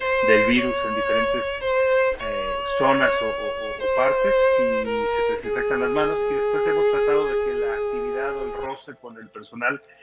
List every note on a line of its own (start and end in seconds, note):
0.00 0.54 C5
0.56 1.60 C#5
1.60 2.14 C5
2.19 3.79 C#5
3.79 4.84 C5
4.84 5.38 A#4
5.43 8.66 G#4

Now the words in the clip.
del virus en diferentes eh, zonas o, partes y se desinfectan las manos y después hemos tratado de que la actividad o el roce con el personal